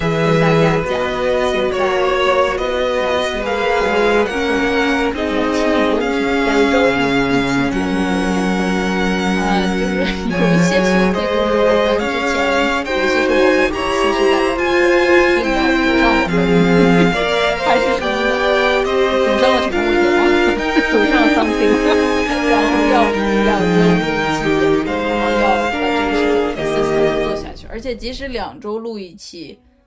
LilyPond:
<<
  \new Staff \with { instrumentName = "violin" } { \time 4/4 \tempo 4 = 70 e''4 dis''4 cis''4 dis''4 | f''4 fis''4 dis''4 f''4~ | f''4 fis''2. | gis''4 dis''4 f''4 g''8 gis''8 |
ais''4 gis''4 g''4 f''4~ | f''4 g''4 dis''4 f''4 | g''4 gis''2 g''4~ | g''4 f''2 dis''4 | }
  \new Staff \with { instrumentName = "violin" } { \time 4/4 b'2 cis''4 b'4~ | b'4 ais'4 gis'2~ | gis'4 ais'2. | cis''4 c''4 cis''4 c''4 |
cis''8 c''2 ais'8 gis'4 | d''8 c''8 d''4 c''4 ais'4~ | ais'4 gis'4 ais'4. gis'8 | ais'8 g'8 c''4 ais'8 gis'8 g'4 | }
  \new Staff \with { instrumentName = "viola" } { \time 4/4 gis'4 fis'2. | gis'4 cis'4 dis'4 cis'4~ | cis'1 | gis'2. fis'4 |
g'4 f'4 e'4 c'4 | ais'4 g'2 f'4 | dis'8 d'8 dis'4 d'4 dis'4~ | dis'2 d'4 ais4 | }
  \new Staff \with { instrumentName = "cello" } { \time 4/4 e4 b4 ais4 b4 | ais8 gis8 ais4 c'4 cis'4 | cis4 fis2. | f8 fis8 gis4 cis'4 dis'4 |
e'4 f'4 c'4 f4 | ais4 b4 c'4 d'4 | dis'4 c'4 ais8 gis8 g8 f8 | dis4 gis4 ais4 dis4 | }
>>